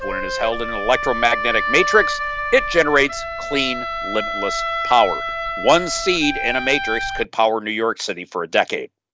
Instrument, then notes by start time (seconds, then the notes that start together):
oboe
0.00 C5
0.51 D5
3.08 E5
6.21 G5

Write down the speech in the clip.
When it is held in an electromagnetic matrix, it generates clean, limitless power. one seed in a matrix could power New York City for a decade.